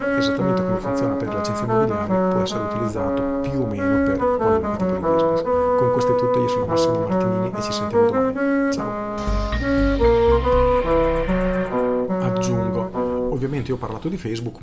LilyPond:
\new Staff \with { instrumentName = "bassoon" } { \time 4/4 \tempo 4 = 144 cis'4 fis4 cis4 gis4 | a8 gis8 fis4 gis4 cis4~ | cis4 cis'4 b8 a8 gis8 fis8 | e4 b2. |
e4 fis4 gis4 ais8 c'8 | cis'4 gis2 cis'4 | ais4 b4 e4 fis4 | b,4 fis2 b,4 | }